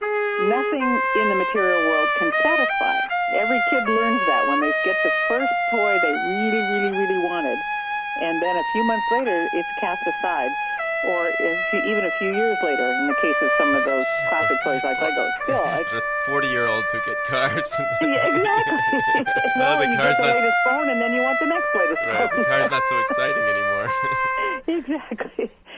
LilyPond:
\new Staff \with { instrumentName = "trumpet" } { \time 4/4 \tempo 4 = 78 gis'4 c''4 d''4 dis''8 g''8 | f''4 cis''4 dis''4 f''4 | fis''4 gis''2 ais''4 | gis''2 e''2 |
fis''4 d''4 e''4 fis''4 | d''2. e''4 | a''4 g''4 f''4 e''4 | d''8 e''16 f''16 d''8 c''8 d''4 c''4 | }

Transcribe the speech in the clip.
Nothing in the material world can satisfy. Every kid learns that when they get the first toy they really, really, really wanted, and then a few months later it's cast aside or if you, even a few years later, in the case of some of those classic toys like Lego. Still, there's forty-year-olds who get cars. yeah, exactly. no, oh, the you get the not... latest phone, and then you want the next latest right, phone. the car's not so exciting anymore. exactly.